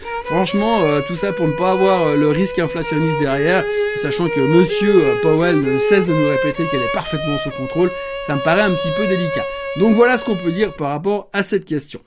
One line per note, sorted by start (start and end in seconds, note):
0.03 0.24 A#4
0.24 0.46 B4
0.46 1.15 C#5
1.15 2.80 B4
2.80 3.27 A#4
3.28 4.22 G#4
4.23 4.68 A#4
4.68 5.38 G#4
5.41 5.63 G4
5.63 6.07 G#4
6.07 6.54 C5
6.54 7.01 C#5
7.03 7.50 D#5
7.50 10.78 C#5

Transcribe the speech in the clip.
Franchement, euh, tout ça pour ne pas avoir euh, le risque inflationniste derrière, sachant que Monsieur Powell ne cesse de nous répéter qu'elle est parfaitement sous contrôle, ça me paraît un petit peu délicat. Donc voilà ce qu'on peut dire par rapport à cette question.